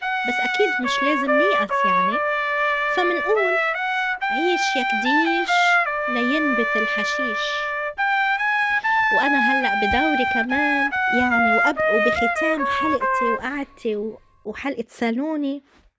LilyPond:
\new Staff \with { instrumentName = "trumpet" } { \time 4/4 \tempo 4 = 143 fis''2 cis''4 d''4 | cis''4 d''2. | e''4 fis''4 g''2 | a''8 g''8 f''4 d''2~ |
d''2. g''4 | gis''4 a''4 gis''4 g''4~ | g''4 gis''4 fis''4 f''4 | dis''4 f''8 dis''8 cis''4 c''4 | }